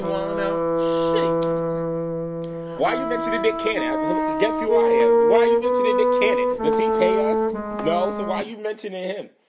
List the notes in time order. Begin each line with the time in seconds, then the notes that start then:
0.00 E3
2.82 E4
3.75 D#4
4.68 A#3
5.60 B3
6.58 A3
7.52 G#3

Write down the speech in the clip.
seen Wild Out? Shaky. Why you mentioning Nick Cannon? Guess who I am? Why you mentioning Nick Cannon? Does he pay us? No. So why you mentioning him?